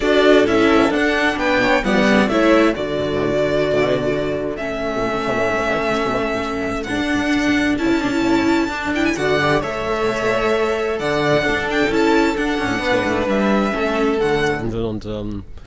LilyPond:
<<
  \new Staff \with { instrumentName = "violin" } { \time 4/4 \tempo 4 = 131 d''4 e''4 fis''4 g''4 | fis''4 e''4 d''2~ | d''2 e''2~ | e''2. fis''4~ |
fis''4 a''2~ a''8 g''16 gis''16 | fis''4 e''2. | fis''4. g''8 a''4 fis''4~ | fis''4 e''2 fis''4 | }
  \new Staff \with { instrumentName = "violin" } { \time 4/4 a'2. b'8 cis''8 | d''4 cis''4 a'2~ | a'1~ | a'1~ |
a'1 | d''4 cis''2. | d''4 a'2. | b'2 a'2 | }
  \new Staff \with { instrumentName = "viola" } { \time 4/4 fis'4 e'4 d'2 | b4 e'4 fis'2~ | fis'2 cis'2~ | cis'2. d'4~ |
d'4 e'8 d'16 e'4~ e'16 d'8 e'8 | fis'8 g'8 a'2.~ | a'4 d'4 e'4 d'4~ | d'2 cis'4 a4 | }
  \new Staff \with { instrumentName = "cello" } { \time 4/4 d'4 cis'4 d'4 b4 | g4 a4 d2~ | d2 a2~ | a2. d'4~ |
d'4 cis'2 d'4 | d4 a2. | d4 d'4 cis'4 d'8 cis'8 | b8 a8 g4 a4 d4 | }
>>